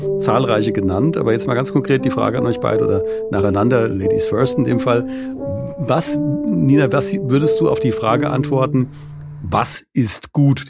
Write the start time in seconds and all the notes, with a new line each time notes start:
0.00 G3
1.99 C4
2.35 B3
2.68 A3
3.32 G3
4.01 A3
4.37 B3
4.69 C4
5.38 C#4
6.04 D4
6.70 G3
7.39 A3
8.07 D3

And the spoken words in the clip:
zahlreiche genannt, aber jetzt mal ganz konkret die Frage an euch beide oder nacheinander, Ladies first in dem Fall. Was, Nina, was würdest du auf die Frage antworten, was ist gut?